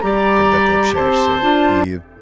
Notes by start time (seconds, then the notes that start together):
0.00 G3 G4 D5 A#5
0.94 C4 C5 A5
1.41 D4 F4